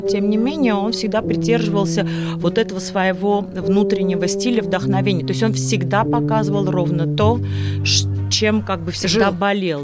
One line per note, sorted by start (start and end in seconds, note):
0.00 0.58 G3
0.58 1.18 F#3
1.23 2.39 E3
2.39 3.59 F#3
3.61 4.81 G3
4.81 6.01 C3
6.01 7.19 D3
7.19 8.39 G2